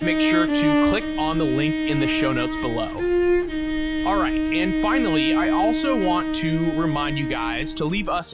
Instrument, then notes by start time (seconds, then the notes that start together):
viola
0.01 D#4
0.48 D4
0.99 D#4
2.98 F4
3.47 D#4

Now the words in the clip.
make sure to click on the link in the show notes below. All right, and finally, I also want to remind you guys to leave us